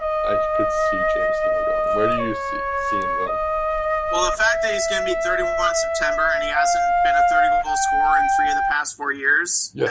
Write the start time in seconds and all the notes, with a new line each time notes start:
0.00 D#5
2.18 C#5
3.26 D#5
4.37 E5
6.54 F5
7.64 G5